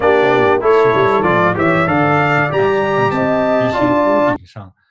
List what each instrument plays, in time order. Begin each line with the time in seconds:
0.00 tuba A#3, trombone D4, horn G4, trumpet D5
0.61 tuba A3, trombone E4, horn A4, trumpet C#5
0.94 tuba G3
1.22 tuba F3, trombone F4, trumpet D5
1.54 tuba E3, trombone G4, horn C#5, trumpet E5
1.86 tuba D3, trombone A4, horn D5, trumpet F5
2.49 tuba G3, trombone G4, trumpet A#5
3.11 tuba C4, horn D#5, trumpet A5
3.73 tuba D4, trombone F4, horn D5